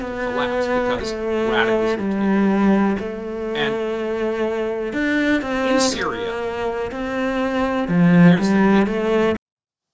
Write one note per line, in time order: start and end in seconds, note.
0.00 0.98 B3
1.00 1.98 A3
1.98 2.96 G3
2.99 4.93 A3
4.93 5.41 D4
5.41 5.91 C4
5.94 6.91 A#3
6.91 7.88 C4
7.88 8.37 F3
8.38 8.86 G3
8.86 9.35 A3